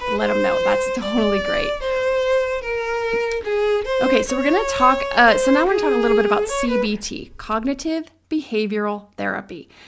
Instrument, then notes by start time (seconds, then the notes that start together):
violin
0.00 B4
0.18 C5
1.01 D5
1.80 C5
2.61 A#4
3.44 G#4
3.85 C5
4.26 C#5
5.25 C5
5.68 G#4
6.48 C#5
6.68 B4